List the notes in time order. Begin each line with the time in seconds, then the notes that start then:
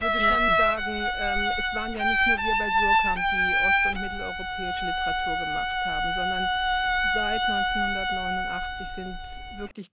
0.01 E5
0.77 F#5
1.98 G5
2.37 A5
3.16 G5
3.95 F#5